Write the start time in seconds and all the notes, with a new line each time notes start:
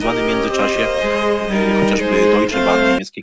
0.00 D#4 G4 A#4 D#5
0.25 C#4
0.50 C4 C5
0.76 A#3
0.99 G#3 G#4
1.48 G3 D#4 A#4
1.98 G#3 G#4 C5
2.48 A3 C4 C5 F5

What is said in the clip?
zwanym międzyczasie y, chociażby Deutsche Bahn, niemieckie